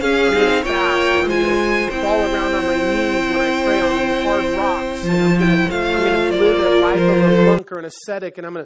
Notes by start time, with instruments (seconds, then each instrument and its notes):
0.00 cello C#4, viola C#4, violin G#4 F5
0.32 cello C4, viola D#4
0.62 cello A#3, viola F4, violin C#5 G5
1.24 cello G#3, violin C5 G#5
1.89 cello C4, viola E4, violin G5
5.02 cello F3, viola F4, violin A5
5.39 viola E4, violin G5
5.70 cello A3, viola F4, violin F5
6.30 cello A#3, violin D5
6.63 violin A#4
6.94 cello F3, violin C5
7.27 violin A4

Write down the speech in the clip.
I'm going to fast and I'm going to crawl around on my knees when I pray on hard rocks and I'm going to I'm going to live a life of a monk or an ascetic and I'm going